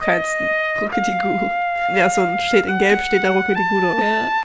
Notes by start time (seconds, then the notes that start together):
0.00 D#5
0.91 F5
2.67 F#5
3.55 A5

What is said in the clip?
keinsten. Ruckedigu. Ja, so ein steht in Gelb, steht da Rukidigu drauf. Ja.